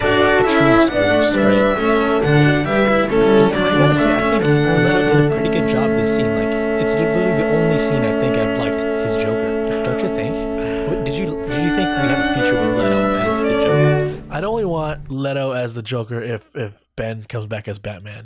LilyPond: <<
  \new Staff \with { instrumentName = "violin" } { \time 4/4 \tempo 4 = 136 d''4 e''4 fis''4 e''4~ | e''4 fis''4 e''4 a'4 | d''4 e''4 fis''2 | e''1~ |
e''1~ | e''1~ | e''2 fis''2~ | fis''4 e''4. d''4. | }
  \new Staff \with { instrumentName = "horn" } { \time 4/4 a'2 d''4 b'4 | a'4. fis'8 b'4 e'4 | fis'4 a'2.~ | a'1~ |
a'1~ | a'1~ | a'1 | b'2 a'2 | }
  \new Staff \with { instrumentName = "cello" } { \time 4/4 fis'4 e'4 d'2 | cis'4 d'4 g'8 e'8 cis'4 | d'4. cis'8 d'2 | cis'1~ |
cis'1~ | cis'1~ | cis'2 d'2~ | d'2 cis'4 fis'4 | }
  \new Staff \with { instrumentName = "double bass" } { \time 4/4 d'4 cis'4 b8 a8 g4 | a4 d4 g4 a16 g8. | fis8 d8 a4 d8 e8 fis8 d8 | a1~ |
a1~ | a1~ | a2 d'4 cis'4 | b8 a8 g4 a4 d4 | }
>>